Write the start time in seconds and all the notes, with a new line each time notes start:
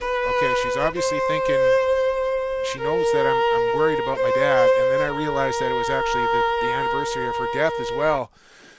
0.00 B4
0.95 C5
2.77 A#4
4.16 C5
5.08 A#4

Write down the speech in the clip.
okay, she's obviously thinking she knows that I'm I'm worried about my dad, and then I realized that it was actually the the anniversary of her death as well.